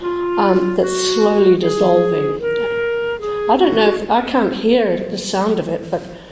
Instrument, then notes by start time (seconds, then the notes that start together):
clarinet
0.00 F4
0.79 F#4
1.59 G#4
2.39 A#4
3.19 G#4
3.57 F#4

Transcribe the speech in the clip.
um, that's slowly dissolving. I don't know if I can't hear the sound of it, but